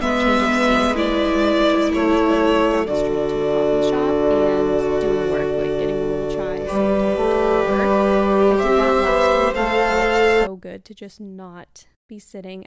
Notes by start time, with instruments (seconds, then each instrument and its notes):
0.00 bassoon G#3, viola B3 B4, violin E5
0.94 viola E4, violin D5
1.90 bassoon A3, viola A4, violin C#5
2.86 bassoon D3, viola F#4, violin D5
6.65 bassoon G3, viola G4 B4
7.16 bassoon A3
7.66 bassoon G3
8.56 bassoon C4, viola C5, violin E5
9.04 bassoon B3
9.54 bassoon A3, viola A4, violin F5